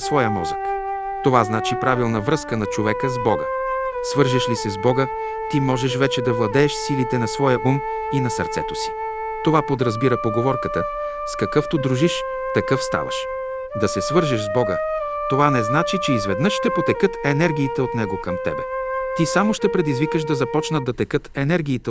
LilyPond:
\new Staff \with { instrumentName = "flute" } { \time 4/4 \tempo 4 = 92 g'2 fis'4 d'4 | b'4 c''4 b'4 a'4~ | a'4 b'4 a'2~ | a'2. d''4~ |
d''2 c''2~ | c''4 d''4 dis''4 d''4~ | d''4 c''4 ais'2 | c''2 ais'2 | }